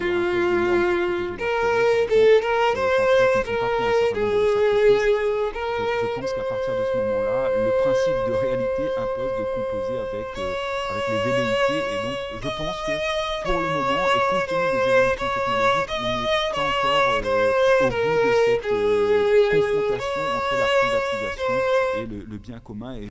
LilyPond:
\new Staff \with { instrumentName = "violin" } { \time 4/4 \tempo 4 = 87 f'2 ais'4 a'8 ais'8 | c''4 ais'4 gis'2 | ais'4 c''2.~ | c''2. cis''4~ |
cis''2 dis''4. cis''8~ | cis''4 c''4 cis''4 dis''4 | cis''4 c''4 ais'4 gis'4~ | gis'4 cis''2 c''4 | }